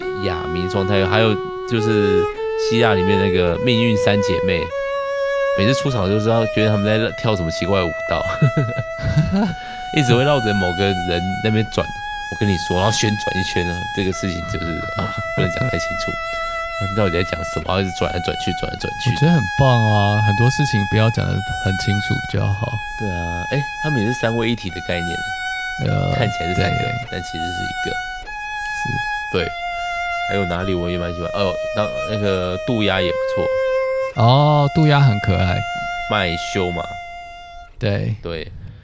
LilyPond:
\new Staff \with { instrumentName = "violin" } { \time 4/4 \tempo 4 = 51 fis'4. gis'8 a'4 b'4 | cis''4 dis''4 e''2 | fis''2 gis''2 | e''2. fis''4 |
gis''2 fis''4 gis''4~ | gis''4 fis''4 f''4 fis''4 | gis''4 f''4 dis''2 | c''4 f''2. | }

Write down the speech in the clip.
哑谜状态。还有就是希腊里面那个命运三姐妹。每次出场就知道，觉得他们在跳什么奇怪的舞蹈，一直会绕着某个人那边转。我跟你说，然后旋转一圈呢，这个事情就是啊，不能讲太清楚。你 到底在讲什么？一直转来转去，转来转去。我觉得很棒啊，很多事情不要讲的很清楚比较好。对啊，哎、欸，他们也是三位一体的概念，呃，看起来是三个，但其实是一个。是，对。还有哪里我也蛮喜欢？哦，当那个渡鸦也不错。哦，渡鸦很可爱，麦修嘛，对。对，